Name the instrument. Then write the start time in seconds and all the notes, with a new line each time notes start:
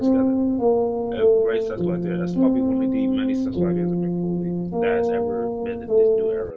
tuba
0.00 C4
0.58 A#3
1.17 A3
1.78 F3
2.35 C4
3.55 F3
4.72 A#3
5.87 A3